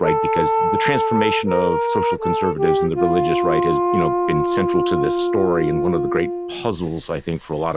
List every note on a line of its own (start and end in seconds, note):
0.00 1.44 A4
1.44 2.17 A#4
2.18 2.54 A4
2.54 2.90 G4
2.90 6.74 F4